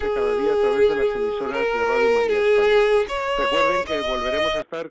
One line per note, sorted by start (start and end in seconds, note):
0.00 1.53 G#4
1.53 2.29 A#4
2.29 3.06 G#4
3.08 3.85 C#5
3.87 4.62 D#5